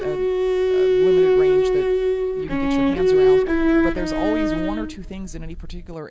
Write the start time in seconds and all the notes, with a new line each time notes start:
0.00 F#4
2.49 C#4
2.96 F#4
3.47 E4
3.95 D#4